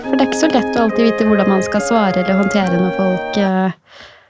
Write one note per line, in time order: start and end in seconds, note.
0.00 0.89 C4
0.00 0.87 D#4
0.00 0.87 G#4
0.00 0.89 G#5
0.87 1.75 G#3
0.87 2.61 G#4
0.87 1.74 C5
0.87 1.76 D#5
1.75 2.62 C#4
1.75 3.48 C#5
1.75 2.63 F5
2.61 3.04 C#4
2.61 3.48 G5
2.67 3.48 A#3
3.08 3.48 D#4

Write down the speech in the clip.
For det er ikke så lett å alltid vite hvordan man skal svare eller håndtere når folk uh,